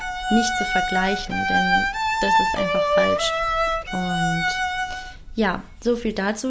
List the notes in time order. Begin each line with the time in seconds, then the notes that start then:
0.00 F#5
1.30 G5
1.93 A5
2.56 D5
3.18 E5
3.86 F#5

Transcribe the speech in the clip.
nicht zu vergleichen, denn das ist einfach falsch. Und ja, so viel dazu.